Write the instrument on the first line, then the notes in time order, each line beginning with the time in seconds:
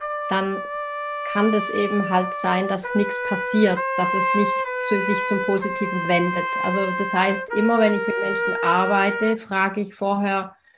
trumpet
0.00 D5
2.83 B4
3.75 C5
4.65 B4
5.61 C5
7.50 A#4